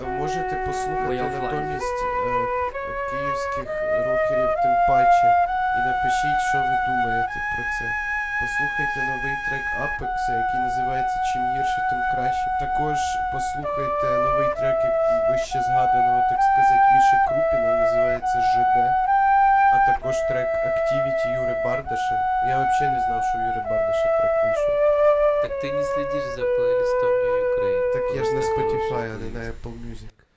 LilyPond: \new Staff \with { instrumentName = "flute" } { \time 4/4 \tempo 4 = 66 fis'2 b'4 cis''4 | dis''4 f''4 fis''2 | gis''2. fis''4~ | fis''2. d''4 |
e''4 fis''4 g''4 e''4 | fis''4 g''4 e''2 | fis''2 e''4 d''4 | cis''4 b'2 a'4 | }